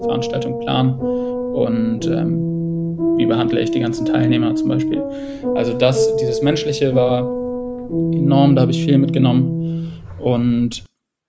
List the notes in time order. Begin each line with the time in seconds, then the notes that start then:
0.00 A#3
1.00 B3
2.00 E3
2.98 E4
3.96 D#4
4.93 C#4
5.43 B3
5.91 A3
6.92 B3
7.89 E3